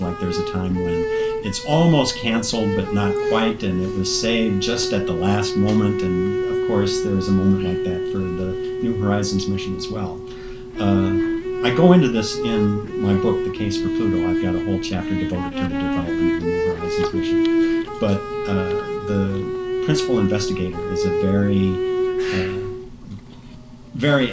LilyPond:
\new Staff \with { instrumentName = "viola" } { \time 4/4 \tempo 4 = 84 gis'4 a'4 b'4. a'8 | gis'4 fis'2.~ | fis'1~ | fis'2. e'4 |
fis'4 gis'4 fis'4 e'4~ | e'4 dis'8 cis'16 c'16 cis'8 e'8 a'8 gis'8 | e'4 gis'2 fis'4~ | fis'4 gis'4 fis'2 | }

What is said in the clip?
like there's a time when it's almost canceled but not quite and it was saved just at the last moment and of course there's a moment like that for the new horizons mission as well uh, i go into this in my book the case for pluto i've got a whole chapter devoted to the development of the new horizons mission but uh, the principal investigator is a very uh, very